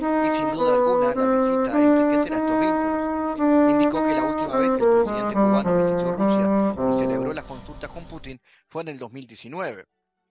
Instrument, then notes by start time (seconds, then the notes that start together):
bassoon
0.00 D#4
0.57 B3
1.14 C4
1.71 D4
2.28 D#4
3.37 D4
3.92 D#4
4.51 C4
4.79 A#3
5.04 G#3
5.33 G3
5.63 F3
6.17 G3
6.75 C3